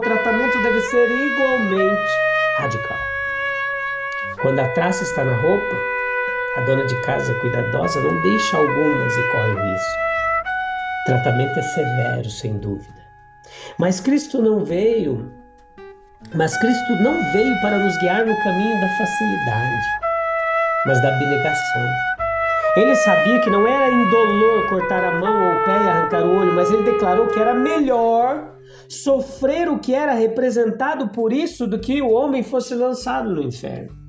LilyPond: \new Staff \with { instrumentName = "trumpet" } { \time 4/4 \tempo 4 = 69 b'4 cis''4 dis''4 cis''4~ | cis''4 b'2.~ | b'4 cis''4 b'4 e''4 | fis''2 gis''2~ |
gis''2. fis''4~ | fis''4 gis''2 e''4 | fis''4. e''8 dis''4 cis''4~ | cis''8 b'8 a'4 gis'2 | }